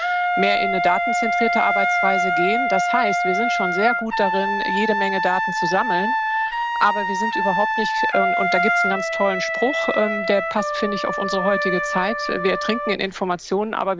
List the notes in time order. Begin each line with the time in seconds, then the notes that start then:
0.00 F5
4.10 A5
6.51 A#5
7.32 A5
8.12 F5
8.92 E5
10.56 D5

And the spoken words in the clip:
mehr in eine datenzentrierte Arbeitsweise gehen. Das heißt, wir sind schon sehr gut darin, jede Menge Daten zu sammeln. Aber wir sind überhaupt nicht, und, und da gibt es einen ganz tollen Spruch, ähm, der passt, finde ich, auf unsere heutige Zeit. Wir ertrinken in Informationen, aber